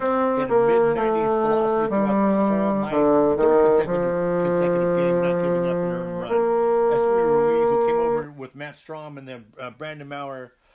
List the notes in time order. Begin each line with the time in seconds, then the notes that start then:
0.00 C4
0.48 A#3
0.95 A3
1.89 G3
2.90 D3
3.36 D#3
3.86 F3
6.28 A#3